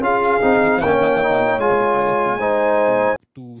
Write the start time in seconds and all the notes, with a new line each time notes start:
0.00 C#4 F4 G#4 F5
0.41 C4 D#4
0.80 A#3 C#4 C#5 G5
1.22 D#4
1.57 G#3 F4 G#5
2.38 D#4 C5